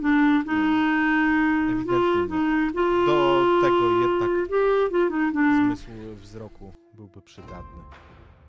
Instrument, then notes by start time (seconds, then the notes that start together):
clarinet
0.00 D4
0.44 D#4
1.84 F4
2.27 D#4
2.73 F4
4.48 G4
4.90 F4
5.09 D#4
5.32 D4